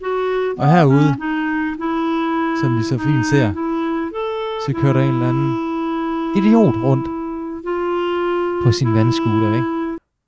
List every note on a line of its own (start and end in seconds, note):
0.00 0.55 F#4
0.55 0.85 B3
0.86 1.15 C#4
1.17 1.76 D#4
1.77 2.95 E4
2.95 3.53 D#4
3.53 4.11 E4
4.11 4.70 A4
4.71 7.63 E4
7.63 8.80 F4
8.81 9.98 E4